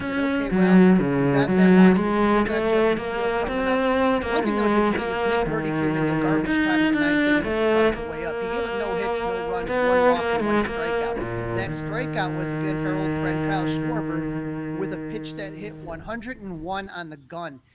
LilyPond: \new Staff \with { instrumentName = "cello" } { \time 4/4 \tempo 4 = 121 cis'4 fis4 cis4 fis4 | gis4 a4 ais4 c'4~ | c'8 ais8 gis4 ais4 dis4~ | dis4 dis'4 d'4 a4 |
ais2.~ ais8 b8~ | b8 ais8 gis8 ais4 ais,4 dis8~ | dis1~ | dis1 | }